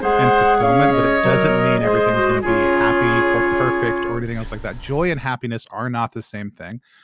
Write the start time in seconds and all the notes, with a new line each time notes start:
0.00 G#3 G#4 C5 F#5
0.58 C#4 C#5 F5
0.91 D#5
1.23 F#3 A#4
1.80 G#3 G#4 C5
2.13 F#4
2.41 C#3 F4 G#4 C#5